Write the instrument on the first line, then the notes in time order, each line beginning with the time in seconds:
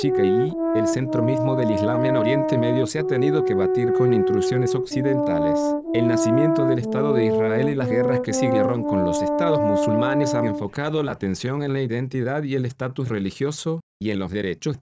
horn
0.00 F#4
0.49 E4
0.98 D#4
2.95 F#4
4.90 D4
5.84 E4
6.78 A3
7.78 B3
8.26 C4
8.74 D4